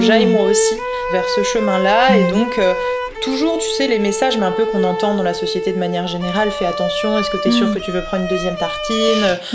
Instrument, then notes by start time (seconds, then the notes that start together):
violin
0.00 A4
0.78 B4
1.55 C5
2.32 B4
3.14 A4
6.20 D5
7.79 D#5
8.56 D5